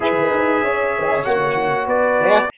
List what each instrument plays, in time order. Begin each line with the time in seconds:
0.00 tuba E4, trombone G#4, horn B4, trumpet E5
0.30 tuba D#4
0.61 tuba C#4, horn C#5
1.24 tuba A#3, trombone F#4, trumpet F#5
1.86 tuba B3, horn B4, trumpet D5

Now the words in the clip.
tiveram próximas de mim. Né?